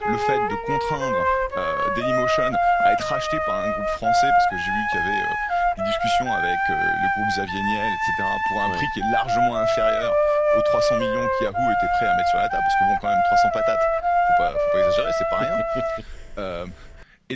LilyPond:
\new Staff \with { instrumentName = "flute" } { \time 4/4 \tempo 4 = 120 gis'4 ais'4 c''4 cis''4 | dis''4 f''4 dis''2 | f''4 gis''2 f''8 e''8 | f''8 g''2~ g''8 a''4~ |
a''2 g''8 f''8 e''4 | d''2 c''4 f''4~ | f''4 g''4 f''4 e''4 | f''4 d''4 e''2 | }